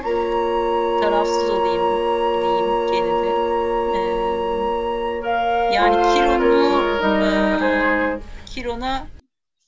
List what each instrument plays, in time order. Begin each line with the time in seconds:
0.00 bassoon A#3, clarinet F4, oboe C#5, flute A#5
5.20 clarinet A#4, flute F5
5.78 bassoon A3, clarinet F4, oboe C5
6.38 bassoon A#3, oboe A#4, flute C#5
6.69 bassoon G#3
6.99 bassoon G3, clarinet D#4, flute D#5
7.59 bassoon G#3, oboe G#4, flute C5